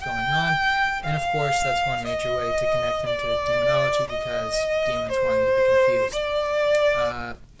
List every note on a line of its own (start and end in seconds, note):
0.00 1.02 G5
1.03 2.04 F5
2.04 3.06 D#5
3.06 4.07 D5
4.09 5.08 D#5
5.08 6.10 C5
6.12 7.12 D5